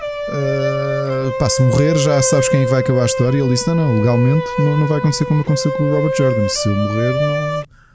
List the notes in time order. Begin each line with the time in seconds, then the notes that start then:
0.00 D5
1.09 C5
3.26 B4
5.46 C5
6.55 D5